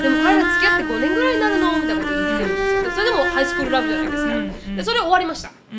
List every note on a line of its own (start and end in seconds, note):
0.00 0.41 D#4
0.41 0.80 F4
0.80 2.02 D#4
2.03 2.43 D4
2.44 2.84 G4
2.84 3.65 F4
3.66 4.06 D#4
4.07 4.48 D4